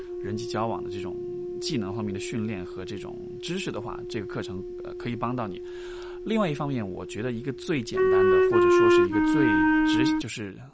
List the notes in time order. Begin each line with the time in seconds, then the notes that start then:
0.00 F4
7.93 F#4
8.50 F4
9.08 D#4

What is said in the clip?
人际交往的这种技能方面的训练和这种知识的话，这个课程呃可以帮到你。另外一方面，我觉得一个最简单的或者说是一个最直就是